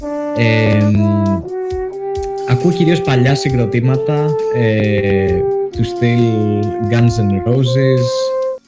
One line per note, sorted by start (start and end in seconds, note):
0.01 0.94 D4
0.94 1.42 E4
1.43 1.90 F#4
1.90 3.81 G4
3.82 4.77 A4
4.79 5.71 G4
5.71 7.61 F4
7.64 8.58 C5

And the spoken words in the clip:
Ε, μ, ακούω κυρίως παλιά συγκροτήματα ε, του στυλ Guns N' Roses,